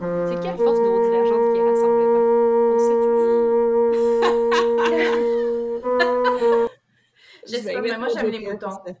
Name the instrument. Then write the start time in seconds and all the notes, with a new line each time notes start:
bassoon
0.00 F3
0.56 A#3
5.81 B3
6.38 A#3